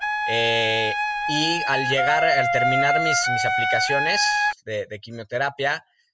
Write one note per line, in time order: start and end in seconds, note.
0.00 1.94 G#5
1.96 3.23 F5
3.23 3.87 F#5
3.87 4.52 G#5